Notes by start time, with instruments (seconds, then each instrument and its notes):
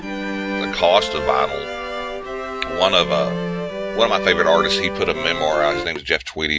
0.00 cello G3, viola D4, violin B4 G5
0.75 cello A3, viola A4, violin C5 F5
1.47 cello B3, viola G4, violin D5
2.23 cello C4, violin C5 E5
2.93 cello F3, viola A4, violin D5
3.68 cello G3, viola G4, violin B4
5.12 cello C3, violin C5 E5
5.50 cello D3, viola F4, violin F5